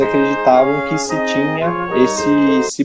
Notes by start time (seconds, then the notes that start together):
0.00 G#3 D#4 G#4 C5
0.53 C#4 F5
1.07 C4 D#4 D#5
1.61 F3 F4 C#5
1.89 G3 D#4 A#4
2.16 G#3 G#4 C5
2.44 A3
2.56 F#4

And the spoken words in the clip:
acreditavam que se tinha esse, esse